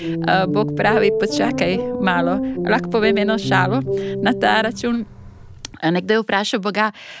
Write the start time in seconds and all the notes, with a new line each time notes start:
0.00 E3
0.42 D3
0.86 A3
1.29 D4
1.49 C4
1.72 B3
2.14 C4
2.55 F3
3.01 G3
3.43 C3
3.85 G3